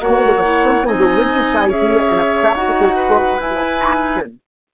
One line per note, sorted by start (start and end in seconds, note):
0.00 0.85 A#3
0.00 0.42 F#4
0.00 0.86 C#5
0.00 0.85 F#5
0.42 0.85 E4
0.85 1.67 C4
0.85 1.68 D#4
0.85 1.68 D#5
0.85 1.69 G#5
1.67 2.51 C#4
1.67 2.53 G#4
1.67 2.95 C#5
1.67 2.55 E5
2.54 3.39 D#4
2.54 3.39 F#4
2.54 3.39 F#5
2.95 4.21 B4
3.39 3.80 E4
3.39 4.21 E4
3.39 4.21 G#5
3.80 4.21 D#4